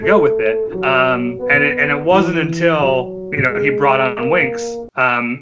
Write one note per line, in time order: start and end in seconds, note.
0.01 0.71 A3
0.72 1.39 F#3
1.39 2.09 B3
2.10 2.80 E3
2.80 3.48 F#3
3.48 4.18 G#3
4.18 4.88 A#3